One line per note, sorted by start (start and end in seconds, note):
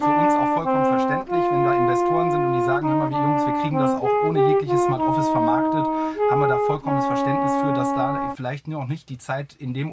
0.00 0.60 D4
0.62 1.24 C4
1.27 2.79 F4
2.79 3.09 D#4
3.09 3.70 D4
3.70 4.01 C4
4.01 4.31 G#4
4.31 4.62 G4
4.64 4.94 F4
4.94 6.14 D#4
6.14 6.76 G#4
6.81 8.35 C#4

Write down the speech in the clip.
für uns auch vollkommen verständlich, wenn da Investoren sind und die sagen, hör mal, wir Jungs, wir kriegen das auch ohne jegliches Smart Office vermarktet, haben wir da vollkommenes Verständnis für, dass da vielleicht noch nicht die Zeit in dem